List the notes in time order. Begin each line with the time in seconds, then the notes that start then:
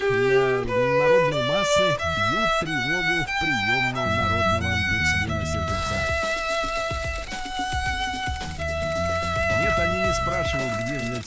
0.00 G4
0.68 B4
1.31 D5
1.98 E5
2.66 F#5
3.26 G5
3.95 E5
4.61 F#5
5.28 E5
7.27 F#5
8.57 E5